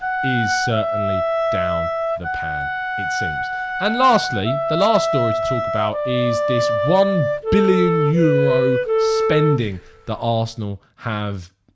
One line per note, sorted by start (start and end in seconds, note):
0.00 0.70 F#5
0.70 2.18 E5
2.23 4.43 F#5
4.43 5.91 E5
5.91 7.39 D5
7.42 8.14 A4
8.14 8.86 B4
8.86 9.60 A4